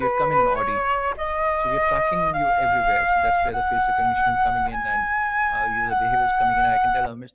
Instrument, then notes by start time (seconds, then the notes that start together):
flute
0.00 B4
0.55 C#5
1.17 D#5
2.33 F5
3.51 F#5
4.71 G#5
5.89 F#5